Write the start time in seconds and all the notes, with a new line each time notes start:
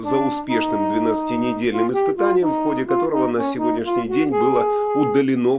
0.00 D4
0.45 D#4
1.69 F4
1.90 G4
2.14 F4
2.39 D#4
2.84 F4
3.09 D#4
3.34 C#4
3.56 D#4
3.82 F4
4.06 F#4
4.28 G#4